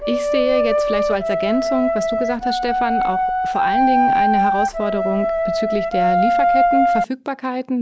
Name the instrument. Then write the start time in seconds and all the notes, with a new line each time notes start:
flute
0.00 D5
1.18 E5
2.39 F#5
3.53 G5
4.73 E5
5.90 F5